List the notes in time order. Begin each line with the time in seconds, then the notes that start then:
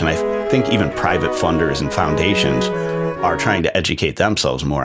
0.00 G#3 B3 G#4 E5
0.46 A#3 C#4
0.90 B3 D#4 F#4 D#5
1.37 A#3 C#5
1.80 G#3 G#4 B4 D#5
2.26 F#3
2.71 E3 C#5
3.15 C#3 F#4 A#4
3.40 E4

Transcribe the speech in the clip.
And I think even private funders and foundations are trying to educate themselves more.